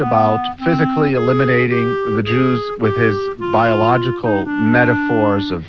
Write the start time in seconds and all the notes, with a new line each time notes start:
0.00 B3
0.58 C4
1.13 G#4
1.68 G4
2.22 G#4
2.80 G4
3.38 F4
4.22 D#4
4.44 D4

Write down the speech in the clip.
about physically eliminating the Jews with his biological metaphors of